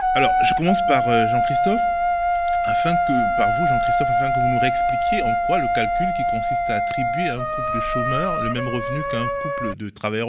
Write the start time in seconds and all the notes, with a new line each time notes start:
0.00 F#5
0.64 F5
7.36 D#5
8.56 C#5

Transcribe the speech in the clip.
Alors, je commence par Jean-Christophe afin que, par vous, Jean-Christophe, afin que vous nous réexpliquiez en quoi le calcul qui consiste à attribuer à un couple de chômeurs le même revenu qu'un couple de travailleurs